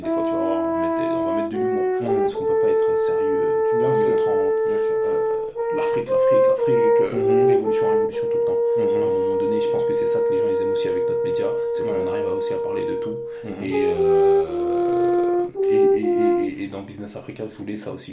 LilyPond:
\new Staff \with { instrumentName = "horn" } { \time 4/4 \tempo 4 = 116 e'2. fis'4 | g'8 a'2.~ a'8~ | a'2~ a'8. ais'4 c''16~ | c''8. ais'4 g'4 a'4 ais'16~ |
ais'1~ | ais'1~ | ais'2~ ais'8 gis'8 g'4 | f'2 g'4 f'4 | }